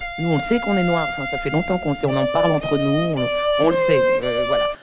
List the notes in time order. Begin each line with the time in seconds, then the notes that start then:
0.00 F5
2.07 D5
2.61 D#5
3.16 D5
3.68 C5
4.22 D5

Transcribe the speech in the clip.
nous, on le sait qu'on est noir. Enfin, ça fait longtemps qu'on le sait. On en parle entre nous. On, le sait. Euh, voilà.